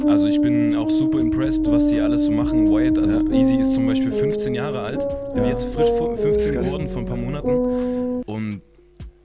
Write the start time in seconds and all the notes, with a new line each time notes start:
0.00 D4
0.80 D#4
1.64 D4
2.46 D#4
3.31 C4
4.09 G#3
4.93 C#4
5.33 B3
5.76 A#3
6.16 G#3
6.58 F#3
7.43 B3